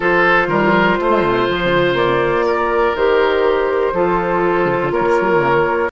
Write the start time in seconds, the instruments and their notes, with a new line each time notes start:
0.00 bassoon F3, clarinet F4, oboe A4, flute C5
0.48 bassoon G3, oboe A#4
0.99 bassoon A3, oboe C5
1.49 bassoon F3
1.93 bassoon A#3, flute D5
2.45 oboe A#4
2.94 bassoon D#3, clarinet G4, flute C5
3.92 bassoon F3, clarinet F4, oboe A4
4.90 bassoon A#3, oboe A#4, flute C#5